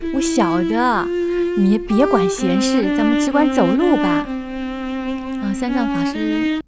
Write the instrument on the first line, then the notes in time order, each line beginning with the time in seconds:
viola
0.02 E4
0.92 F4
1.88 G4
2.38 C4
2.83 D4
3.31 C4
3.79 D4
4.25 C4
5.67 C#4
6.14 D#4